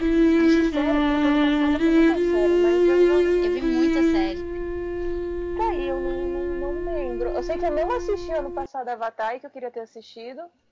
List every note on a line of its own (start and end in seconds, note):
0.00 0.72 E4
0.72 1.79 D4
1.79 2.15 E4
2.15 3.59 F4
3.61 4.33 E4
4.33 8.66 F4